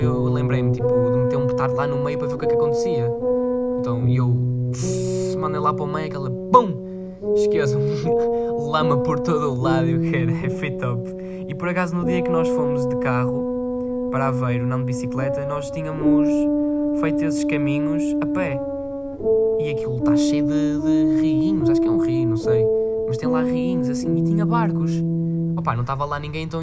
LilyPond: \new Staff \with { instrumentName = "tuba" } { \time 4/4 \tempo 4 = 75 b,4 b2 ais4 | b4 b,4 fis2~ | fis4 gis4 ais4 b4 | e4 fis2 b4~ |
b2. cis'4 | d'2. cis'4 | a4 d'4 dis'4 e'4 | a4 b4 e2 | }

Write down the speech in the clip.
eu lembrei-me, tipo, de meter um petardo lá no meio para ver o que é que acontecia. Então eu tss, mandei lá para o meio aquela PUM! Esqueçam, lama por todo o lado, eu quero, é feito top. E por acaso no dia que nós fomos de carro para Aveiro, não de bicicleta, nós tínhamos feito esses caminhos a pé. E aquilo está cheio de, de acho que é um rio, não sei. Mas tem lá riinhos assim, e tinha barcos. Opa, não estava lá ninguém, então